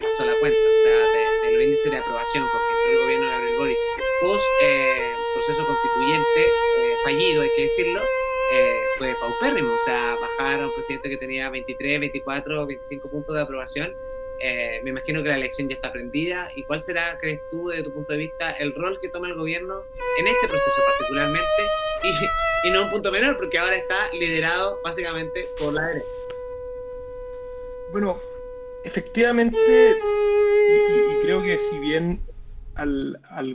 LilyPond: \new Staff \with { instrumentName = "violin" } { \time 4/4 \tempo 4 = 60 a'2 ais'2 | c''4 ais'2. | c''4 ais'2 c''4~ | c''1~ |
c''1 | b'8 cis''8 dis''4 e''4 b'4~ | b'1~ | b'4. a'8 gis'2 | }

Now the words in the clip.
pasó la cuenta, o sea, de, los índices de aprobación con que entró el gobierno de Gabriel Boric post eh, proceso constituyente eh, fallido, hay que decirlo, eh, fue paupérrimo, o sea, bajar a un presidente que tenía 23, 24, 25 puntos de aprobación eh, me imagino que la elección ya está prendida. ¿Y cuál será, crees tú, desde tu punto de vista, el rol que toma el gobierno en este proceso particularmente, y, no un punto menor, porque ahora está liderado básicamente por la derecha. Bueno, efectivamente, y, creo que si bien al,